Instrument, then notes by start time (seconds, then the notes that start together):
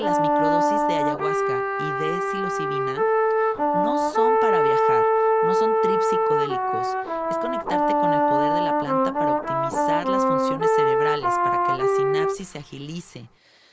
trombone
0.00 D4
1.20 G4
2.96 A4
3.57 D4
4.14 A4
6.49 F#4
7.06 E4
7.69 D4
8.86 C4
9.13 D4
9.43 E4
9.74 D4
10.02 C4
10.59 A4
11.22 F4
11.78 G4